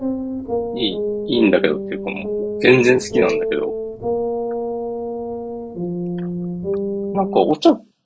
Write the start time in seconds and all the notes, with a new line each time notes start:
0.00 C4
0.48 A#3
0.90 G#3
1.33 G3
2.21 G#3
3.11 A3
4.01 A#3
5.75 F3
6.63 G3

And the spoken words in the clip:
いい、いいいんだけどっていうかもう、全然好きなんだけど、なんか、お茶